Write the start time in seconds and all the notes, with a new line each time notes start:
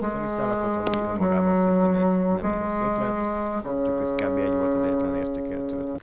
0.00 G#3
1.19 F#3
2.42 G#3
3.63 C#3